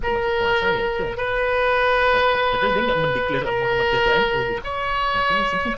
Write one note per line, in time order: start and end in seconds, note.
0.03 1.17 A#4
1.17 3.45 B4
3.45 4.60 A#4
4.64 5.77 C#5